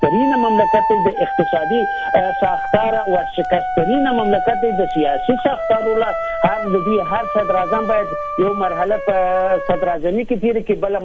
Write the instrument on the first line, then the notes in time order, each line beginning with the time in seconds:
flute
0.00 A5
1.14 G5
3.32 F#5
5.55 E5
6.65 D5
8.88 C#5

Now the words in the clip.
ترين مملکت د اقتصادي ساختار ورشکست ترين مملکت د سیاسي ساختار ول هر د دې هر صدر اعظم باید یو مرحله په صدر اعظمي کې تیر کې بل